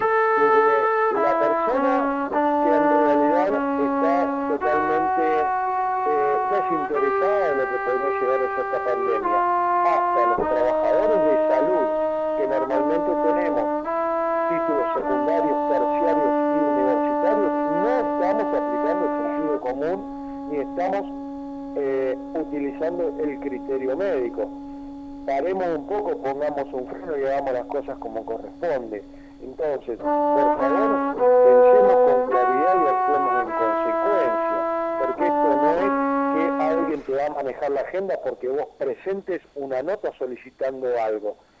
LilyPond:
\new Staff \with { instrumentName = "trombone" } { \time 4/4 \tempo 4 = 52 a'4 e'8 cis'8 d'4 cis'4 | fis'2 g'2 | f'4 dis'2 d'4 | e'4 d'2.~ |
d'4 cis'2.~ | cis'1~ | cis'2 d'8 cis'8 b4 | fis'4 e'4. d'8 cis'4 | }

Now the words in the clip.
desde la persona que en realidad está totalmente eh, desinteresada de lo que podría llegar a esta pandemia, hasta los trabajadores de salud, que normalmente tenemos títulos secundarios, terciarios y universitarios, no estamos aplicando el sentido común ni estamos eh, utilizando el criterio médico. Paremos un poco, pongamos un freno y hagamos las cosas como corresponde. Entonces, por favor, pensemos con claridad y actuemos en consecuencia, porque esto no es que alguien te va a manejar la agenda porque vos presentes una nota solicitando algo.